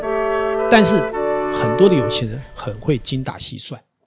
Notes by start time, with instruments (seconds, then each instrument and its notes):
0.00 bassoon A3, clarinet G4, oboe C#5, flute E5
0.57 oboe B4
1.10 bassoon D3, clarinet F#4, oboe A4, flute D5